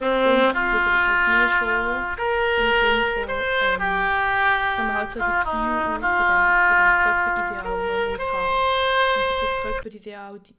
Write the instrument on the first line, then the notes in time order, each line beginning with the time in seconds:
oboe
0.00 C4
0.53 F4
2.17 A#4
3.28 C5
3.79 G4
5.18 F4
5.44 D#4
6.01 F4
7.64 A#4
8.18 C5